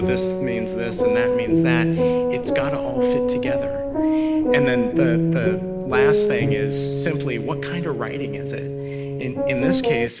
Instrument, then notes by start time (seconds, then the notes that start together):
tuba
0.00 F#3
0.98 B3
1.47 E3
1.96 B3
2.47 C#4
2.95 B3
3.44 C#4
3.94 D#4
4.45 B3
4.92 E3
5.43 F#3
5.91 G#3
6.40 C#3
9.35 C#4
9.61 C4
9.83 A#3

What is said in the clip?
this means this and that means that. It's got to all fit together. And then the, the last thing is simply what kind of writing is it? In, in this case,